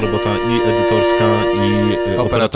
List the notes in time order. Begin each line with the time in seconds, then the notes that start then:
0.00 A#3 F4 D5 A#5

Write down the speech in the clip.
robota i edytorska, i e, Operatorska,